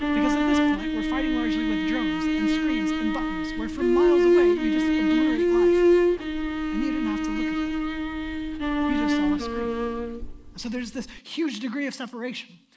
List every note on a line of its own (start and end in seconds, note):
0.00 0.77 D4
0.77 3.77 D#4
3.79 4.56 F4
4.56 5.36 D#4
5.37 6.17 F4
6.19 8.59 D#4
8.60 9.39 D4
9.39 10.19 A#3